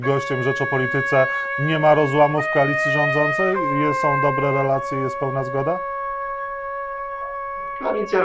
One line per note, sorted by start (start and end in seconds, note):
0.02 2.36 C#5
2.36 3.54 D#5
3.55 4.71 C5
4.71 8.24 C#5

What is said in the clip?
gościem Rzecz o Polityce. Nie ma rozłamu w koalicji rządzącej? Jest, są dobre relacje, jest pełna zgoda? Koalicja